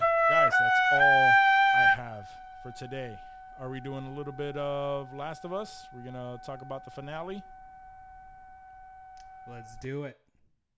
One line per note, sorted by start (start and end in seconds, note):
0.00 0.49 E5
0.51 0.99 F#5
0.99 1.97 G5
1.97 9.84 F#5